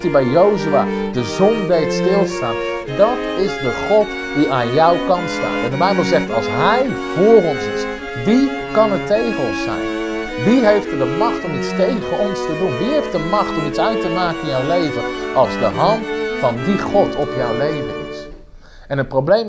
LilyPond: <<
  \new Staff \with { instrumentName = "violin" } { \time 4/4 \tempo 4 = 105 ais'2 dis''4 c''4 | cis''4 dis''4 f''4 fis''4 | dis''4 f''4 fis''4 f''4 | fis''2 f''2 |
gis''4 fis''2 e''4~ | e''4 dis''2 e''4 | cis''4 fis''2 e''8 fis''16 g''16 | fis''4 e''8 d''2~ d''8 | }
  \new Staff \with { instrumentName = "violin" } { \time 4/4 f'4 g'8 a'8 ais'4 a'4 | ais'4 gis'2 fis'4~ | fis'4 b'4 ais'4 gis'4 | fis'4 gis'2. |
cis''2 b'8 ais'8 gis'4 | ais'4 b'2. | a'4 cis''4 fis'4 b'8 g'8 | a'4 g'8 fis'2~ fis'8 | }
  \new Staff \with { instrumentName = "viola" } { \time 4/4 d'2 g'4 f'4~ | f'4 dis'4 cis'2 | b8 cis'8 d'4 cis'4 b4 | cis'4 gis4 cis'2 |
e'2 dis'4 e'4 | fis'2. e'4~ | e'4. cis'8 d'2~ | d'8 b8 cis'4 a2 | }
  \new Staff \with { instrumentName = "cello" } { \time 4/4 ais8 a8 g4 dis4 f4 | ais4 c'4 cis'4 ais4 | b4 gis4 fis4 gis4 | ais4 c'4 cis'4 cis4 |
cis'4 a4 b4 cis'4 | fis4 b4 a4 gis4 | a4 ais4 b8 a8 g8 e8 | a4 a,4 d2 | }
>>